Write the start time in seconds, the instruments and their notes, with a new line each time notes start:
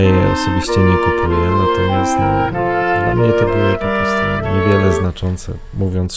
0.00 bassoon C4, clarinet D#4, oboe C5, flute A5
0.64 bassoon A#3, clarinet F4, oboe D5, flute A#5
1.27 bassoon A3, oboe C5, flute C6
1.60 bassoon A#3
1.88 bassoon C4, clarinet E4, flute G5
2.20 oboe A#4
2.49 bassoon F3, clarinet F4, oboe A4, flute F5
3.16 bassoon A#3, oboe A#4, flute D5
3.46 oboe C5, flute E5
3.77 bassoon G3, clarinet A#4, oboe D5
4.39 bassoon A3, clarinet A4, oboe C#5
4.73 clarinet G4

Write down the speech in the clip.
jej osobiście nie kupuję, natomiast no, dla mnie to były po prostu niewiele znaczące, mówiąc